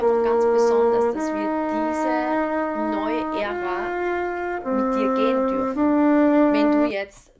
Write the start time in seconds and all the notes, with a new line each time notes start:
0.00 A#3
1.13 D#4
3.45 F4
4.64 C4
5.75 D4